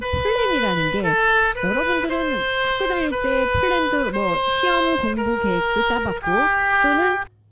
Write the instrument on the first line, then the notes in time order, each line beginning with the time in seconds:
oboe
0.01 B4
1.03 A4
1.55 B4
2.09 C5
3.10 B4
4.12 C5
5.16 A#4
6.22 G4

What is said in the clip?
플랜이라는 게 여러분들은 학교 다닐 때 플랜도 뭐 시험 공부 계획도 짜봤고 또는